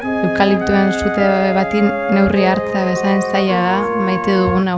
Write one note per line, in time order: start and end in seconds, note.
0.00 1.17 C4
0.00 2.92 G#4
0.00 1.75 D#5
0.00 0.58 G#5
0.60 1.17 F#5
1.17 2.33 C#4
1.17 2.32 F5
1.75 2.32 C#5
2.32 3.48 G#3
2.32 3.48 C5
2.32 3.48 D#5
2.94 3.47 F#4
3.47 4.63 A#3
3.47 4.62 F4
3.47 4.63 A#4
3.47 4.63 C#5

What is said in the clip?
eukaliptuen zute batin neurri hartza bezain zaila da maite duguna